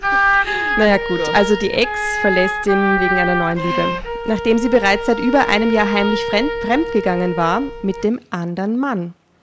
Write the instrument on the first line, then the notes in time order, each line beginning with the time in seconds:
oboe
0.02 G4
0.45 G#4
0.88 A#4
1.82 G#4
2.67 G4
3.55 C5
4.04 A#4